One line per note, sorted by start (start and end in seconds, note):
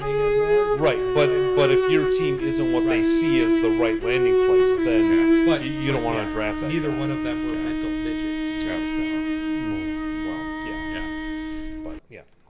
0.00 0.78 G#4
0.78 2.38 F#4
2.39 3.99 E4
4.01 4.77 F#4
4.77 5.57 E4
5.58 11.98 D#4